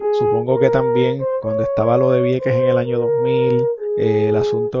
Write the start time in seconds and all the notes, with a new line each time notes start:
0.00 G#4
0.47 A#4
1.18 C5
1.42 C#5
2.38 C5
2.84 A#4
3.77 G#4